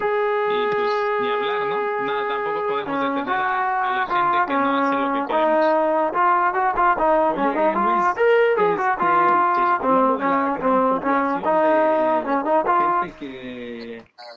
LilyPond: \new Staff \with { instrumentName = "trombone" } { \time 4/4 \tempo 4 = 147 gis'1~ | gis'2. cis'4 | fis'2 f'4 cis'4~ | cis'4 dis'2 f'4 |
fis'8 f'8 dis'4 cis'8 dis'8 f'4 | ais'4 gis'8 fis'8 f'2 | c'4 cis'4 c'4 cis'4 | dis'2 cis'8 dis'8 f'4 | }